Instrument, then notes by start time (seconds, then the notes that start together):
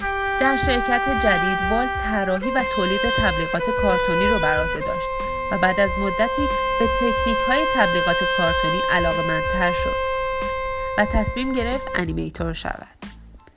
oboe
0.00 G4
2.41 C5
3.58 B4
4.79 C5